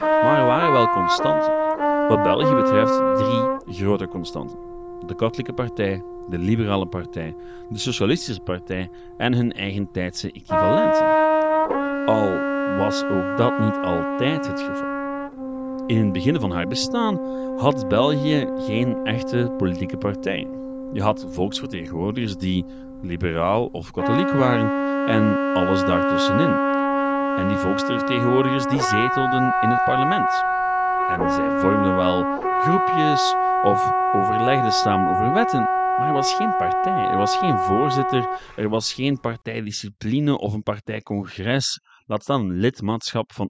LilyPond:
\new Staff \with { instrumentName = "trombone" } { \time 4/4 \tempo 4 = 50 dis'8 f'8 dis'8 d'8 c'4 f'4~ | f'1~ | f'8. dis'4 cis'2~ cis'16~ | cis'8. c'2.~ c'16~ |
c'1 | cis'1 | fis'2 cis'4 fis'4~ | fis'1 | }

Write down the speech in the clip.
maar er waren wel constanten. Wat België betreft drie grote constanten. De Katholieke Partij, de Liberale Partij, de Socialistische Partij en hun eigentijdse equivalenten. Al was ook dat niet altijd het geval. In het begin van haar bestaan had België geen echte politieke partijen. Je had volksvertegenwoordigers die liberaal of katholiek waren en alles daartussenin. En die volksvertegenwoordigers die zetelden in het parlement. En zij vormden wel groepjes of overlegden samen over wetten, maar er was geen partij, er was geen voorzitter, er was geen partijdiscipline of een partijcongres, laat staan lidmaatschap van